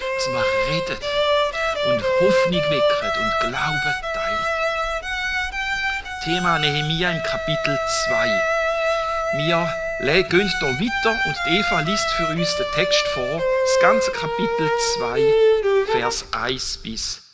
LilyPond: \new Staff \with { instrumentName = "violin" } { \time 4/4 \tempo 4 = 119 c''2 d''4 e''8 d''8 | c''4 d''4 e''4 fis''4 | e''2 fis''4 g''4 | fis''2 e''2~ |
e''1~ | e''8 fis''4 g''4 f''4 e''8~ | e''8 d''2 c''4. | ais'2 a'4 g'8 a'16 ais'16 | }